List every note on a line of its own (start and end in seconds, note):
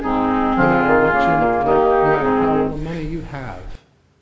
0.00 0.55 G#2
0.00 1.10 C4
0.00 0.56 D#4
0.00 1.64 G#4
0.55 0.83 F3
0.55 1.65 F4
0.86 1.12 D#3
1.10 1.37 C#3
1.10 2.19 A#3
1.37 1.63 A#2
1.63 2.17 D#3
1.63 2.74 D#4
1.63 2.16 G4
2.16 2.75 G#2
2.16 2.73 C4
2.16 2.71 G#4